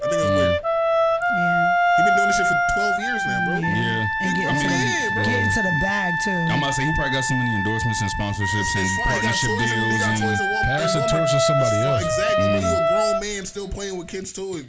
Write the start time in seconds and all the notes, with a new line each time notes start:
0.00 D5
0.62 E5
1.19 F5
2.99 G5
3.61 A5
8.39 A#5
9.58 A5
10.19 G5
10.82 E5
12.00 D#5
12.61 E5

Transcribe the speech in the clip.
I think Mm-hmm. that's weird. Yeah. He been doing this shit for twelve years now, bro. Yeah. Yeah. And He get, grown into, man, bro. get into the bag too. I'm about to say he probably got so many endorsements and sponsorships It's and fine. He got partnership toys and- deals. he got toys and, Pass the torch to somebody It's fine. else. Exactly. But you a mm-hmm. grown man still playing with kids' toys.